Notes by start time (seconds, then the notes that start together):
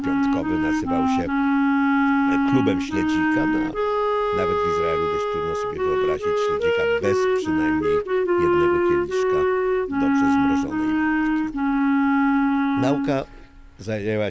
0.00 C#4
0.40 D#4
0.83 C4
1.24 C#4
2.88 D#4
3.72 G#4
5.75 F#4
6.19 G#4
6.59 A#4
7.01 F#4
7.41 D#4
7.80 G#4
8.05 F#4
8.25 F4
9.07 F#4
9.87 C#4
10.67 D#4
11.53 C#4